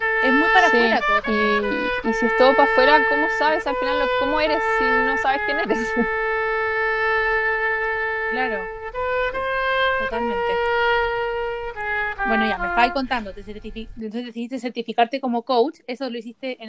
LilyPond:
\new Staff \with { instrumentName = "oboe" } { \time 4/4 \tempo 4 = 148 a'2~ a'8 d''8 cis''4 | b'4 a'2.~ | a'4 b'2 a'4~ | a'4 gis'4 a'2~ |
a'1~ | a'2 b'4 c''4~ | c''4 ais'2.~ | ais'4 gis'4 g'4 f'4 | }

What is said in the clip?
es muy para afuera todo también. Y, si es todo para afuera, ¿cómo sabes al final lo, cómo eres si no sabes quién eres? Claro, totalmente. Bueno, ya, me estabas contando, te entonces decidiste certificarte como coach, ¿eso lo hiciste en